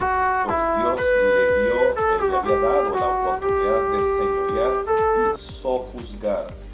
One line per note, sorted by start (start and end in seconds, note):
0.00 0.48 F#4
0.48 0.97 E4
0.97 1.94 B4
1.95 2.20 A4
2.20 2.31 G4
2.31 2.43 F#4
2.45 2.93 G4
2.93 3.41 F#4
3.41 4.86 G4
4.86 5.35 A4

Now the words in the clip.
Pues Dios le dio, le había dado la oportunidad de señorear y sojuzgar